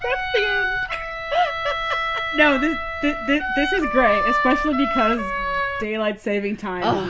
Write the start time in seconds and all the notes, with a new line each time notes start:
0.00 F#5
0.89 E5
3.39 F#5
3.81 D5
4.71 E5
5.16 C#5